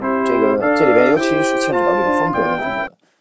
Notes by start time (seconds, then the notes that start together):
0.00 C4 E4 G4 C5
0.59 D4 A4 D5 F5
1.16 E4 G4 C5 G5
1.70 F4 A5
2.04 D4
2.33 B3 D5 G5
2.59 C#4 E4 E5